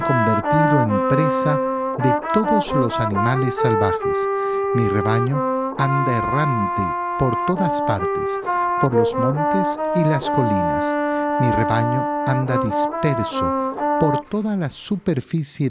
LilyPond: \new Staff \with { instrumentName = "trombone" } { \time 4/4 \tempo 4 = 135 e'4 d'4 c'2~ | c'8 d'8 e'8 d'8 c'8 e'8 f'8 g'8 | a'4 g'2. | c'4 f'2.~ |
f'4 d'4 g'4 f'4 | ais8 c'8 d'4 dis'4 d'4~ | d'1 | c'8 d'8 e'4 c'4 d'4 | }